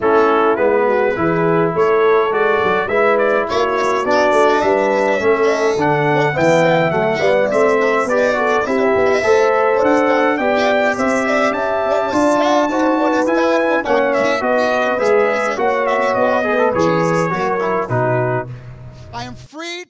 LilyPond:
<<
  \new Staff \with { instrumentName = "trumpet" } { \time 4/4 \tempo 4 = 104 a'4 b'2 cis''4 | d''4 e''8 d''8 cis''4 d''4 | e''2 fis''4 g''4 | fis''4 e''4 d''4 e''4~ |
e''4 fis''4 g''4 e''4 | a''2. gis''4 | fis''8 e''8 dis''4 e''4 fis''8 e''8 | dis''4 cis''2 b'4 | }
  \new Staff \with { instrumentName = "horn" } { \time 4/4 e'4. fis'8 gis'4 a'4~ | a'4 b'4 fis'2 | b'4 a'2 e''4~ | e''8 d''4 c''8 b'8 a'8 g'4 |
c''2 d''4 c''8 d''8 | e''4 d''4 c''8 b'4. | cis''4 b'2 cis''4~ | cis''8 b'4. ais'4 fis'4 | }
  \new Staff \with { instrumentName = "trombone" } { \time 4/4 cis'4 b4 e'2 | fis'4 e'2 d'4~ | d'4 cis'4 d'4 b4 | a8 b8 c'4 g'8 fis'8 e'4 |
a'2 g'2~ | g'4 f'4 fis'4 e'4 | cis'4 fis'4 gis'4 fis'4~ | fis'8 gis'16 a'16 gis'4 fis'8 e'8 dis'4 | }
  \new Staff \with { instrumentName = "tuba" } { \time 4/4 a4 gis4 e4 a4 | gis8 fis8 gis4 ais4 b8 a8 | g4 a4 d4 e4 | fis8 g8 a4 b4 c'8 b8 |
a4 d'4 b4 c'4 | cis'4 d'4 dis'4 e'4 | ais4 b4 gis4 ais4 | b4 e4 fis4 b,4 | }
>>